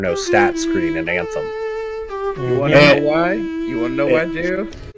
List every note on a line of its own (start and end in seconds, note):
0.05 0.26 G4
0.26 0.52 F4
0.52 1.05 E4
1.07 2.09 A4
2.09 2.35 G4
2.35 2.62 F#4
2.63 4.72 E4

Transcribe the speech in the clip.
no stat screen in Anthem?" You want to Eh. know why? You want to know why, Jeff?